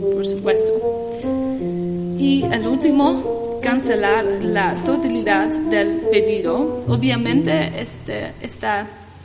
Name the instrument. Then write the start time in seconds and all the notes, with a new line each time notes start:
tuba
0.00 G3
0.42 A3
0.81 A#3
1.22 C4
1.59 F3
2.41 F4
2.62 E4
2.80 D4
3.02 C4
3.24 A#3
3.61 C4
3.85 A#3
4.03 A3
4.20 G3
4.42 F3
4.83 E4
5.25 D#4
5.64 E4
6.03 A3
6.44 B3
6.86 B2
7.25 E3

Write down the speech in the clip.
por supuesto. Y el último, cancelar la totalidad del pedido. Obviamente, este, esta